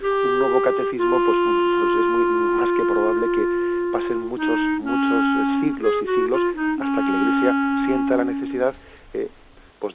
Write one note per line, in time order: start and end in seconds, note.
0.00 0.95 G4
0.95 4.34 F4
4.34 4.81 D#4
4.81 5.78 C#4
5.80 6.04 G#4
6.04 6.28 F#4
6.30 6.53 F4
6.53 6.77 D#4
6.77 8.70 C#4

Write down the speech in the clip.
un nuevo catecismo, pues, pues, es muy más que probable que pasen muchos muchos eh, siglos y siglos hasta que la Iglesia sienta la necesidad eh, pues